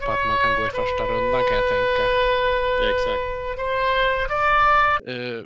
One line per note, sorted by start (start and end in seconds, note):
0.00 0.71 C#5
0.73 3.57 B4
3.57 4.28 C5
4.29 5.00 D5